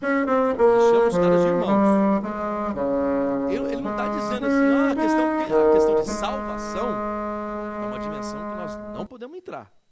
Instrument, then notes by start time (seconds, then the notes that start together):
bassoon
0.02 C#4
0.26 C4
0.58 A#3
1.11 F3
1.65 G3
2.22 G#3
2.74 C#3
3.83 G#3
4.40 C#4
4.95 D#4
5.48 D#3
6.07 G#3